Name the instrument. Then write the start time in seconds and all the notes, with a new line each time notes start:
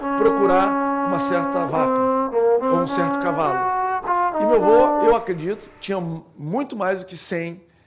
trombone
0.00 C#4
1.74 C4
2.30 A#3
2.59 C4
2.86 C#4
3.44 F#4
4.06 F4
4.32 D#4
4.59 D4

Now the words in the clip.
procurar uma certa vaca ou um certo cavalo. E meu avô, eu acredito, tinha muito mais do que 100